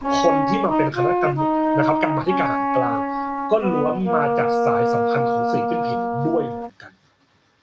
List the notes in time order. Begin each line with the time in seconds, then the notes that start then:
0.01 C#4
0.67 D#4
0.93 F4
1.34 D#4
2.23 C#4
3.58 B3
4.02 A#3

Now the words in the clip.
คนที่มาเป็นคณะกรรมนะครับกรรมาธิการทหารกลางก็ล้วนมาจากสายสัมพันธ์ของสีจิ้นผิงด้วยเหมือนกัน